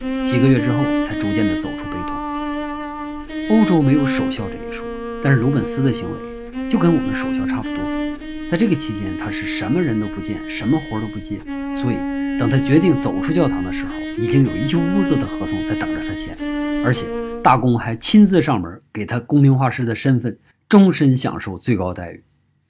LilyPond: \new Staff \with { instrumentName = "viola" } { \time 4/4 \tempo 4 = 110 c'4 d'4 dis'4 d'4~ | d'2 dis'4 c'4 | ais1 | c'2 d'4 dis'4~ |
dis'1~ | dis'4 cis'2.~ | cis'4. dis'8 f'8 dis'8 cis'4 | dis'2 d'4 ais4 | }